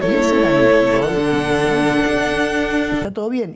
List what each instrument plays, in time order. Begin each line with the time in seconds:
0.00 cello A3, viola E4, violin A4 C#5
1.01 cello D3, viola D4, violin F#5
2.06 cello D4